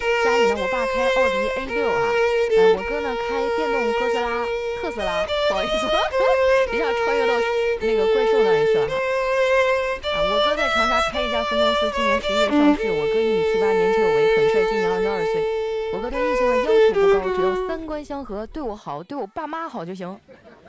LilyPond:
\new Staff \with { instrumentName = "violin" } { \time 4/4 \tempo 4 = 108 ais'4 c''2 ais'4~ | ais'8 a'8 ais'2.~ | ais'4 dis''8 d''8 dis''4 c''4 | ais'2 a'2 |
c''2 d''4 e''4 | d''4. cis''8 d''8 d'8 a'4~ | a'1~ | a'4 b'4 a'8 g'8 fis'4 | }